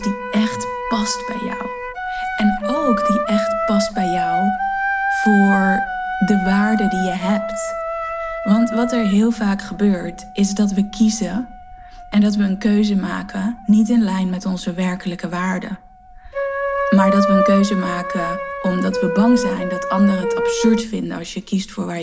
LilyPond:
\new Staff \with { instrumentName = "flute" } { \time 4/4 \tempo 4 = 92 b'2. fis''4 | d''4 e''4 fis''4 g''4~ | g''4 fis''2 e''4~ | e''2 fis''2~ |
fis''1~ | fis''1~ | fis''4 cis''4 d''4 cis''4~ | cis''4 b'4 cis''4 ais'4 | }